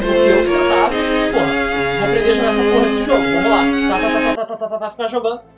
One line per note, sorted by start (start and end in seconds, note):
0.00 0.46 A3
0.00 0.89 F4
0.00 0.43 C5
0.00 0.46 C5
0.46 0.86 A#3
0.46 0.89 A#4
0.46 0.89 C#5
0.86 1.29 C4
0.86 1.33 D#4
0.86 4.35 G#4
0.86 1.32 D#5
1.32 1.76 C#4
1.32 2.19 C#4
1.32 2.19 F5
1.76 2.20 C#3
2.19 3.08 G#3
2.19 3.08 C4
2.19 3.06 D#5
3.08 3.93 C#4
3.08 3.95 C#4
3.08 3.72 F5
3.72 3.93 F#5
3.93 4.35 C4
3.93 4.35 D#4
3.93 4.35 G#5